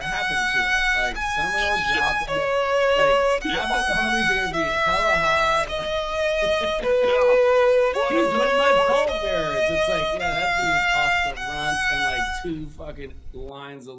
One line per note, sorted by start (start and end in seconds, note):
0.00 1.13 F#5
1.15 2.27 G#5
2.27 3.40 C#5
3.41 4.52 F#5
4.52 5.66 E5
5.68 6.81 D#5
6.82 7.93 B4
7.93 9.07 C#5
9.08 10.19 D#5
10.19 11.32 F5
11.36 12.49 F#5